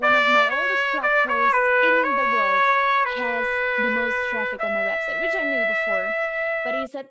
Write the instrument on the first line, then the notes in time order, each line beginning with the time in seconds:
trumpet
0.01 D5
0.50 C#5
1.02 D5
1.28 C#5
1.52 B4
2.03 C#5
3.05 B4
4.59 E5